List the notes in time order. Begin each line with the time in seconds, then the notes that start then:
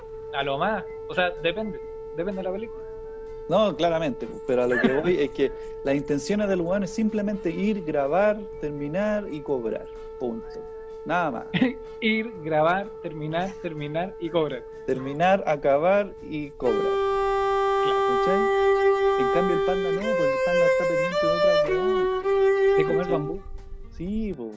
0.00 A4
16.66 G4
20.02 C5
21.11 D5
21.68 F#4
22.23 G4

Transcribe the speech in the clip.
a lo más. O sea, depende, depende de la película. No, claramente, pues, pero a lo que voy es que las intenciones del weón es simplemente ir, grabar, terminar y cobrar. Punto. Nada más. Ir, grabar, terminar, terminar y cobrar. Terminar, acabar y cobrar. Claro. ¿Cachai? En cambio el panda no, pues el panda está pendiente de otras weas. De comer ¿Cachai? bambú. Sí,